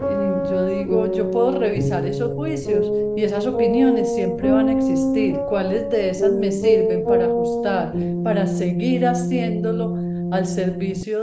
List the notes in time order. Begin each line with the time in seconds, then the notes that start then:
0.00 C#4
0.87 F#3
1.76 C#3
2.65 G#3
3.53 A#3
4.42 C4
5.30 C#4
6.18 G3
6.61 A3
7.05 A#3
7.93 F3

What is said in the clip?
Y yo digo, yo puedo revisar esos juicios y esas opiniones siempre van a existir. ¿Cuáles de esas me sirven para ajustar, para seguir haciéndolo al servicio